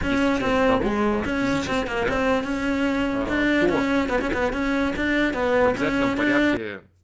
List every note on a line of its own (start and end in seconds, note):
0.02 0.40 C#4
0.40 0.81 C4
0.82 1.23 G#3
1.24 1.66 C#4
1.66 1.86 C4
1.86 2.07 A#3
2.08 2.43 C4
2.43 3.25 C#4
3.28 3.68 D4
3.68 4.09 C#4
4.09 4.19 B3
4.21 4.31 C#4
4.33 4.52 B3
4.52 4.94 C#4
4.95 5.33 D4
5.33 5.74 B3
5.77 6.17 C#4
6.17 6.57 D4